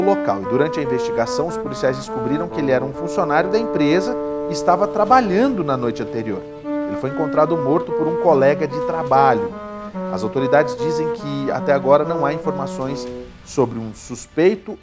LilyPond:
\new Staff \with { instrumentName = "bassoon" } { \time 4/4 \tempo 4 = 145 d'4 b4 ais4 b8 a8 | gis4 a4 a,4 d4~ | d1~ | d1 |
d'4 cis'4 b4 ais4 | fis4 b4 ais4 gis4 | fis4 b4 ais4 gis4 | fis4 e4 fis4 b,4 | }